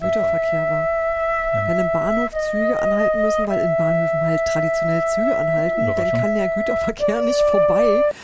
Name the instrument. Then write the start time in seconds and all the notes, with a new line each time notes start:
flute
0.00 E5
2.31 D#5
3.48 E5
6.99 D5